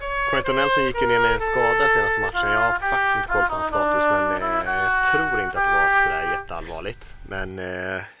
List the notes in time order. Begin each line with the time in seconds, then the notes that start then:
0.00 C#5
0.44 C5
0.94 A#4
1.39 A4
2.32 F4
2.80 G4
3.27 F4
3.48 D#4
3.70 D4
4.40 E4
4.65 F#4
5.54 G4